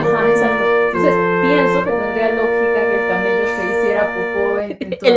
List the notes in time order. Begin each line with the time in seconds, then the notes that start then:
0.00 A#3 F4 A#4 D5
0.93 F3 A4 C5
1.83 A#3 A#4 D5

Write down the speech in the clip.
Ajá, exacto. Entonces, pienso que tendría lógica que el camello se hiciera popó en, en tu En